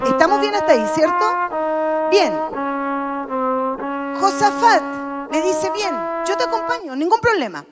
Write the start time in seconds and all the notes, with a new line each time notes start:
0.00 C4
0.27 C#4
0.52 D#4
1.03 F4
1.50 D#4
2.53 C#4
3.28 C4
3.79 C#4
5.29 D#4
5.81 E4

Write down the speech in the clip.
¿Estamos bien hasta ahí, cierto? Bien. Josafat le dice, bien, yo te acompaño, ningún problema.